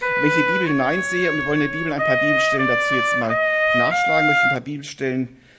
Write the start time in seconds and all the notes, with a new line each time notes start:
0.01 B4
0.66 C#5
1.97 D#5
2.58 D5
3.28 D#5
3.90 F5